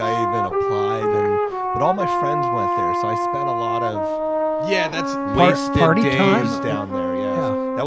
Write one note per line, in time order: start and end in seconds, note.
0.00 0.49 F4
0.51 1.00 G4
1.00 1.49 G#4
1.50 1.98 F#4
1.98 3.93 F4
3.93 4.91 D#4
4.94 6.88 C#4
6.88 7.86 C4